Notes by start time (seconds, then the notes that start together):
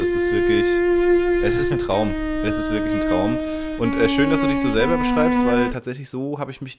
0.00 F4
1.92 D#4
3.81 C#4
4.77 B3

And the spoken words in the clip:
Es ist wirklich, es ist ein Traum. Es ist wirklich ein Traum. Und äh, schön, dass du dich so selber beschreibst, weil tatsächlich so habe ich mich